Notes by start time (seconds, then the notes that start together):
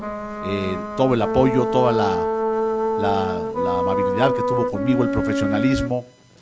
0.00 G#3
1.18 A3
3.53 B3
4.72 C#4